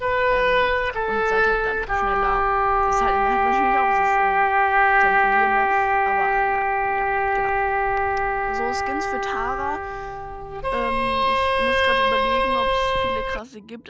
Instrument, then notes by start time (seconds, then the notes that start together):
oboe
0.00 B4
0.94 A4
1.87 G4
10.62 C5